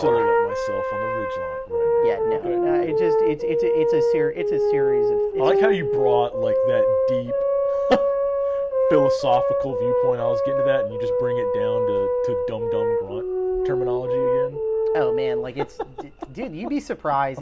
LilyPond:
\new Staff \with { instrumentName = "horn" } { \time 4/4 \tempo 4 = 124 ais'4 c''2~ c''8 ais'8~ | ais'8 a'8 f'4 a'4 ais'4~ | ais'4 gis'2 g'4 | gis'4 c''2 cis''4~ |
cis''2 c''4 cis''4 | b'4 cis''4. b'4.~ | b'2 ais'4 fis'4~ | fis'4 b'4 a'2 | }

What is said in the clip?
silhouette myself on the ridgeline. Right, right. Yeah, right. no, Okay, no. It just it's it's a, it's a ser- it's a series of. It's I like just- how you brought like that deep philosophical viewpoint. I was getting to that, and you just bring it down to to dumb dumb grunt terminology again. Oh man, like it's, d- dude, you'd be surprised.